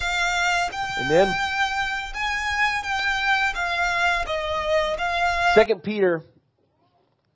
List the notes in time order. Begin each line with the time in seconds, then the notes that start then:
0.00 F5
0.72 G5
2.14 G#5
2.83 G5
3.54 F5
4.26 D#5
4.98 F5